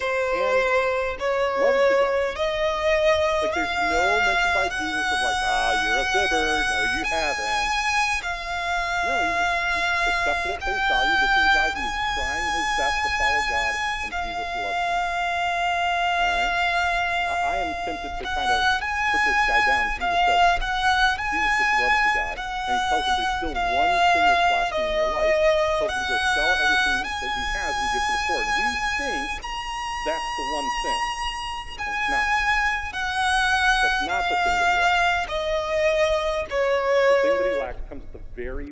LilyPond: \new Staff \with { instrumentName = "violin" } { \time 4/4 \tempo 4 = 51 c''4 cis''4 dis''4 f''4 | fis''2 gis''4 f''4~ | f''4 g''4 gis''2 | f''2.~ f''8 fis''8 |
gis''4 f''8 fis''8 gis''4 fis''4 | f''4 dis''4 fis''4 gis''4~ | gis''4 ais''2 gis''4 | fis''4 f''4 dis''4 cis''4 | }